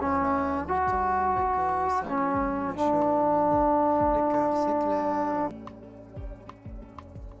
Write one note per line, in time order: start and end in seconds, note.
0.00 0.67 C#4
0.67 2.05 F#4
2.08 2.75 C#4
2.75 5.50 D4